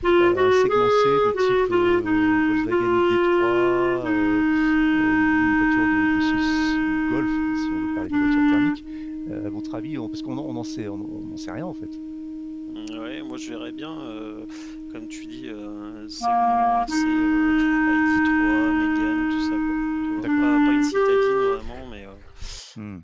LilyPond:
\new Staff \with { instrumentName = "clarinet" } { \time 4/4 \tempo 4 = 89 f'8 fis'8 gis'4 fis'8 f'8 dis'4 | f'2 dis'2~ | dis'1 | d'4 dis'2.~ |
dis'1~ | dis'1 | ais4 dis'2.~ | dis'2 d'4 g'4 | }